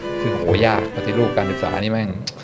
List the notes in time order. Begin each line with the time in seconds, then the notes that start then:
0.00 G#3 F4 B4 D5
0.44 A3 E4 A4 C5
0.90 B3 D4 G4 D5
1.38 C4 E5
1.60 B3 D4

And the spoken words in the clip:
ซึ่งโหยากปฏิรูปการศึกษานี่แม่ง